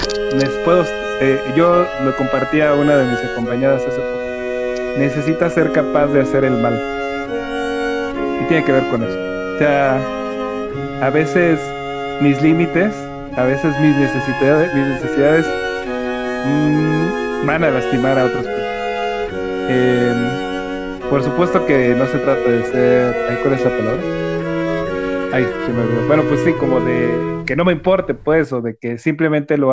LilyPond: <<
  \new Staff \with { instrumentName = "violin" } { \time 4/4 \tempo 4 = 70 dis''2 e''4 fis''4 | dis''2.~ dis''8 f''8~ | f''8 fis''4 f''4 dis''4.~ | dis''8 f''2. gis''8~ |
gis''4. fis''4 gis''4.~ | gis''8 fis''4 f''4 fis''4.~ | fis''8 dis''2 e''4 dis''8 | cis''2 b'2 | }
  \new Staff \with { instrumentName = "clarinet" } { \time 4/4 c''2 cis''2 | b'2~ b'8 gis'4.~ | gis'8 ais'4 f'4 ais'4 gis'8~ | gis'2.~ gis'8 cis''8~ |
cis''4 c''8 ais'4 dis''4 gis'8~ | gis'8 cis''8 ais'8 b'4 ais'4.~ | ais'8 fis'4 b'2~ b'8~ | b'8 ais'16 gis'16 ais'4 fis'4 gis'4 | }
  \new Staff \with { instrumentName = "cello" } { \time 4/4 gis'2. fis'4~ | fis'2. dis'8 cis'8~ | cis'2.~ cis'8 c'8~ | c'8 cis'2.~ cis'8 |
dis'8 f'4 fis'2 f'8~ | f'8 fis'4 gis'4 cis'4.~ | cis'8 b4 fis'4 gis'8 fis'4 | gis'8 e'8 cis'8 fis'16 e'16 dis'4 e'4 | }
  \new Staff \with { instrumentName = "tuba" } { \time 4/4 gis2 cis'4 ais4 | b2~ b8 c'4 cis'8~ | cis'8 ais4 gis4 fis4 gis8~ | gis8 cis2. cis'8~ |
cis'8 cis4 dis'8 cis'8 b4.~ | b8 ais4 gis4 fis4.~ | fis8 b8 cis'8 b8 ais8 gis8 ais8 b8 | e4 fis4 b,4 e4 | }
>>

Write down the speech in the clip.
puedo, eh, yo lo compartí a una de mis acompañadas hace poco. Necesitas ser capaz de hacer el mal. Y tiene que ver con eso. O sea, a veces mis límites, a veces mis necesidades, mis necesidades mm, van a lastimar a otras personas. Em, por supuesto que no se trata de ser, ¿cuál es la palabra? Ay, se me olvidó. Bueno, pues sí, como de que no me importe, pues, o de que simplemente lo